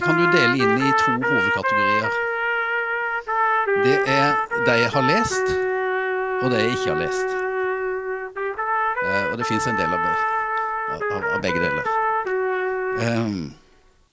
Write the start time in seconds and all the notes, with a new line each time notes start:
0.00 F4
0.59 G4
0.80 A4
1.21 A#4
1.62 C5
2.02 A#4
3.26 A4
3.66 G4
4.06 A4
4.50 A#4
4.92 A4
5.30 F#4
8.35 G4
8.57 A4
8.95 B4
9.40 A4
11.00 G#4
11.22 A#4
11.47 B4
11.84 A4
12.25 F#4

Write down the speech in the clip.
kan du dele inn i to hovedkategorier. Det er de jeg har lest, og de jeg ikke har lest. Uh, og det fins en del av, av, av, begge deler. Um,